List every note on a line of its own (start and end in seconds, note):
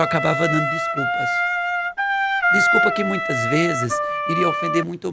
0.00 0.95 E5
0.95 1.92 F5
1.96 2.42 G5
2.42 2.90 F5
2.90 3.87 E5
3.89 4.83 D5